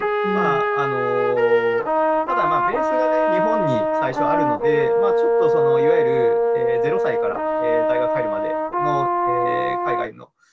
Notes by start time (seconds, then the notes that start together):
0.00 G#4
1.36 A#4
1.85 D#4
2.27 F4
2.74 D#4
4.15 D4
4.59 A#3
7.35 D#4
8.71 F4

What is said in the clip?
うん、まあ、あのー ただ、まあ、ベースがね、日本に最初あるので、まあ、ちょっとその、いわゆる、えー、0歳から、えー、大学入るまでの、えー、海外の